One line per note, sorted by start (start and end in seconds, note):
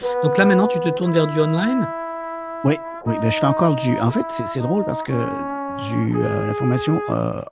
0.01 1.03 B3
1.03 3.05 E4
3.05 4.06 D#4
4.08 4.58 E4
4.58 5.07 D#4
5.07 6.09 C#4
6.13 7.14 G#4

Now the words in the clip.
Donc là, maintenant, tu te tournes vers du online? Oui, oui, mais je fais encore du. En fait, c'est drôle parce que du, la formation